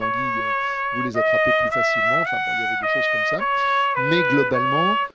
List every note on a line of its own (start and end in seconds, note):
0.00 1.13 C#5
1.14 1.70 D#5
1.70 2.25 E5
2.25 2.82 F#5
2.82 3.39 D#5
3.39 3.95 C#5
3.95 4.51 B4
4.52 5.09 C#5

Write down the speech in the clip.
anguilles, vous les attrapez plus facilement. Enfin bon, il y avait des choses comme ça. Mais globalement,